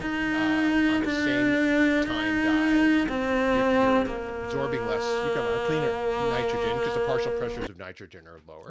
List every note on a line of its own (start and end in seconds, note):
0.00 1.02 D#4
1.04 2.05 D4
2.05 3.07 D#4
3.08 4.05 C4
4.05 7.61 A#3